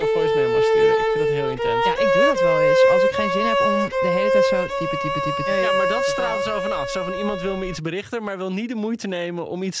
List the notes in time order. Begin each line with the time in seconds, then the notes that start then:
0.00 A4
1.57 A#4
1.96 C#5
2.34 C5
3.12 C#5
3.90 C5
4.69 C#5